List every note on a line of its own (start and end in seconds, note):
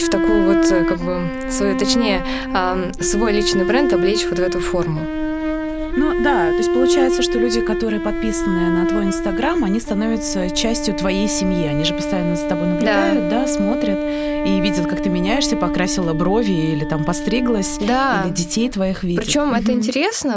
0.00 0.98 E4
0.98 2.95 C4
2.98 4.94 F4
4.94 5.92 D#4
5.92 7.86 F4
7.86 9.83 E4
9.85 18.70 D4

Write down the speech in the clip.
в такую вот э, как бы свою, точнее, свой личный бренд облечь вот в эту форму. Ну да, то есть получается, что люди, которые подписаны на твой Инстаграм, они становятся частью твоей семьи. Они же постоянно за тобой наблюдают, да, да смотрят и видят, как ты меняешься, покрасила брови или там постриглась, да. или детей твоих видят. Причем угу. это интересно